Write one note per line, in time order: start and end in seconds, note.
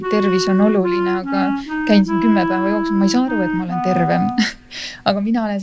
0.00 0.80 F#4
0.80 1.21 F4
1.21 1.62 C#4
1.65 2.04 D#4
2.04 3.24 E4
3.24 3.64 D#4
3.67 4.49 B3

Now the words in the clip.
tervis on oluline, aga käin siin kümme päeva jooksmas, ma ei saa aru, et ma olen tervem aga mina olen